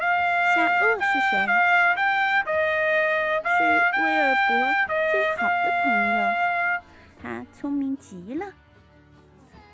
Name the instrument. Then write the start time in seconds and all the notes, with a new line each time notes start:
trumpet
0.00 F5
0.99 G5
1.47 F5
1.96 G5
2.45 D#5
3.44 F5
3.92 G5
4.88 D#5
5.37 F5